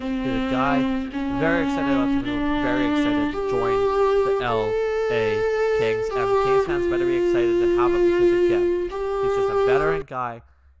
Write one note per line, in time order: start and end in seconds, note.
0.00 1.10 C4
1.13 2.24 C#4
2.24 3.33 D4
3.33 4.44 G4
4.47 6.10 A4
6.10 6.66 G4
6.67 8.89 F4
8.90 10.01 G4